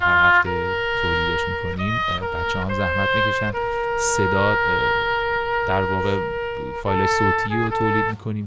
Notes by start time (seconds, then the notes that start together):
0.00 F4
0.44 A#4
1.77 D#5
2.21 A#4
2.68 C5
3.53 A#4
6.85 A4
7.49 G#4
7.70 A4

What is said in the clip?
هر هفته تولیدش می‌کنیم بچه هم زحمت می‌کشن. صدا در واقع فایل صوتی رو تولید می‌کنیم